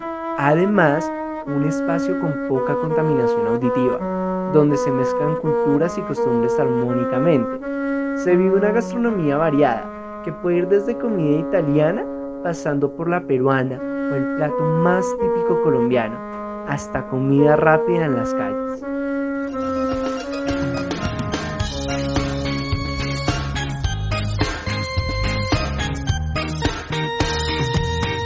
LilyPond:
\new Staff \with { instrumentName = "bassoon" } { \time 4/4 \tempo 4 = 83 e'4 dis'4 cis'4. b8 | ais4 b8 fis4 b4 ais8 | gis8 ais4 c'4 cis'4 fis8~ | fis8 gis2 cis4.~ |
cis2. cis'4 | b4 ais4 gis2 | ais4 c'4 cis'4 c'4 | cis'4 gis4 cis2 | }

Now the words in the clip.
Además, un espacio con poca contaminación auditiva, donde se mezclan culturas y costumbres armónicamente. Se vive una gastronomía variada, que puede ir desde comida italiana, pasando por la peruana o el plato más típico colombiano, hasta comida rápida en las calles.